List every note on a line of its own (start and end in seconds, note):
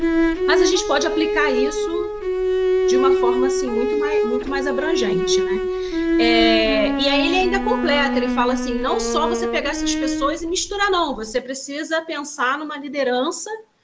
0.00 0.36 E4
0.36 0.73 F#4
0.73 2.21 G#4
2.21 3.67 F#4
3.67 4.41 G#4
4.47 5.91 F#4
5.91 6.65 E4
6.65 7.39 C#4
7.41 8.87 B3
8.87 9.61 A#3
9.64 10.38 D#4